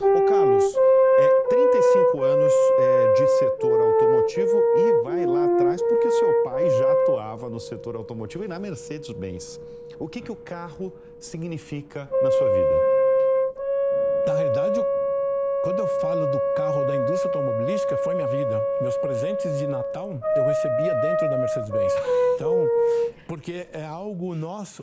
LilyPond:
\new Staff \with { instrumentName = "horn" } { \time 4/4 \tempo 4 = 83 g'4 c''4 b'4 c''4~ | c''4 a'4 ais'4 f'4 | ais'4 c''4 ais'2~ | ais'1~ |
ais'8. c''2 cis''4~ cis''16~ | cis''1~ | cis''1 | dis''2 cis''8 b'8 ais'4 | }